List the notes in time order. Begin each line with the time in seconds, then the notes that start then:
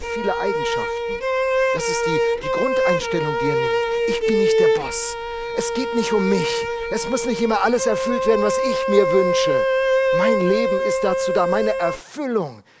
0.01 A#4
1.20 C5
1.78 A#4
2.42 C5
3.00 A#4
4.20 A4
4.81 A#4
7.77 C5